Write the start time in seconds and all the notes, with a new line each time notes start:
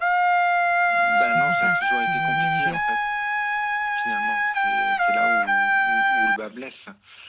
0.00 F5
1.81 G5
2.72 G#5
4.54 G5
4.99 F5
5.46 G5